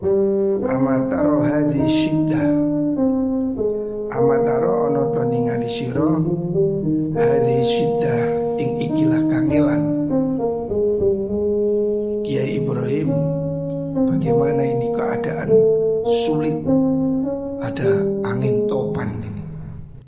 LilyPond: \new Staff \with { instrumentName = "tuba" } { \time 4/4 \tempo 4 = 101 g4 c'4 d'4 dis'4 | d'4 c'4 gis4 ais4~ | ais2 dis8 f8 g8 dis8 | ais2. dis'4 |
d'4 c'8 ais8 gis8 g8 gis4~ | gis2 cis'4. c'8 | ais2 a4 ais4 | c'4 cis'4 g4 gis4 | }